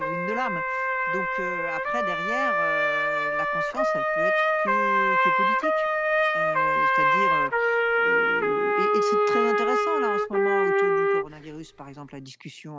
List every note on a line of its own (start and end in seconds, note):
0.00 1.84 C5
1.84 3.72 D5
3.76 4.67 D#5
4.67 5.60 C5
5.62 6.55 D#5
6.55 7.48 C5
7.51 8.41 A#4
8.41 10.29 G#4
10.33 11.26 G4